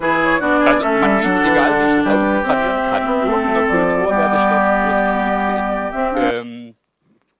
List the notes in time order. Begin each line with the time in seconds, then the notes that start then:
0.00 E3 E4 G#4 B4
0.23 C#5
0.39 B3 D4 F#4 D5
0.59 G#4
0.80 A3 C#4 A4 E5
1.01 G3
1.21 F#3 D4 F#5
1.43 E3
1.64 D3
2.03 G3 G4 B4
2.42 C4 E5
3.05 B3
3.25 A3 A4
3.68 F3 D5
4.07 G3 B3 G4
5.91 C4 E5
6.12 D4 F5